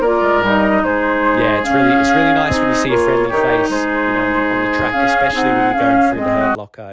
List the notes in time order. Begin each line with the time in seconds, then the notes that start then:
0.00 A#3 F4 A#4 D5
0.21 G#3
0.42 G3 D#4 D#5
0.84 G#3 G#4 C5
1.62 C#4 F5
2.45 C4 D#4 D#5
2.87 A#3 F4 C#5
3.28 D#3 D#4 G4
3.69 G#3 G#4 C5
4.91 C#4 F5
5.32 C4 D#4 F#5
5.73 C#4 F5
6.15 G#3 C4 D#5
6.39 F#4